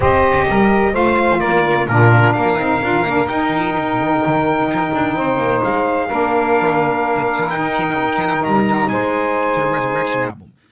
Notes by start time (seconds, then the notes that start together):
0.00 C4 G4 C5 D#5
0.48 G3 A#4
0.92 A3 F4 C5 F5
1.39 A#3 A#4 D5
1.87 A#2 D4 F4 A#4
2.33 A#3 A#4 F5
2.57 C4 D#4
2.82 D4 F4
3.03 A#3 D4
3.27 D#4 G5
4.25 D#3
4.67 D#4
4.94 D4
5.16 C4 C5
5.37 A#3
5.63 G#3 F5
6.07 A#3 D4 A#4
7.50 D#4 G5
8.44 G3 A#5
8.88 G#3 C5 G#5